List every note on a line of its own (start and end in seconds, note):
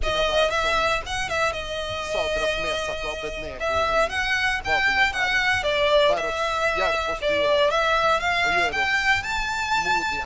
0.02 0.50 D#5
0.50 1.01 E5
1.06 1.29 F#5
1.29 1.52 E5
1.52 3.57 D#5
3.59 4.09 E5
4.09 4.60 F#5
4.64 5.12 G5
5.12 5.63 F#5
5.63 6.14 D5
6.16 7.19 E5
7.21 7.70 D5
7.70 8.19 E5
8.19 8.71 F5
8.72 9.22 G5
9.22 10.24 A5